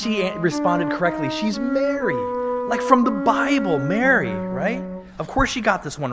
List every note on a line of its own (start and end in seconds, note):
0.00 0.48 G#3
0.48 0.98 D4
1.03 1.51 D#4
1.51 1.99 C#4
1.99 2.99 B3
3.01 4.01 C#4
4.01 5.01 F#3